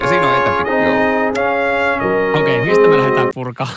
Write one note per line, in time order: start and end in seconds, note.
0.00 0.67 C#4
0.00 0.66 F4
0.00 1.98 G#4
0.00 0.64 C#5
0.64 1.33 C4
0.64 1.33 D#4
0.64 1.31 D#5
1.33 2.00 C#4
1.33 2.66 C#4
1.33 1.99 F5
1.99 2.65 F#3
1.99 2.67 A#4
1.99 3.31 D#5
2.65 3.31 G#3
2.65 3.31 C4
2.65 3.00 G#4
3.02 3.31 F#4